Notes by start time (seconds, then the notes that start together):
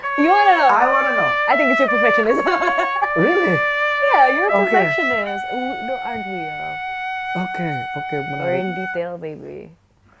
0.02 C#5
0.78 D5
1.50 E5
1.87 D5
2.27 C#5
3.01 D5
4.49 E5
5.25 F#5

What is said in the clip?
you want to know? I want to know. I think it's your perfectionism. Really? yeah, you're a Okay. perfectionist. W- no, aren't we all? Oke, oke, We're in menarik. detail, baby.